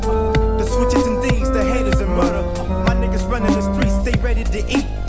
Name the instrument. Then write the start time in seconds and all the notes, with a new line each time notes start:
bassoon
0.00 A3
0.67 B3
1.39 C4
2.04 F3
2.67 F#3
3.38 G3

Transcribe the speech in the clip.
Uh, the switches and D's, the haters and murder. My niggas running the streets, stay ready to eat.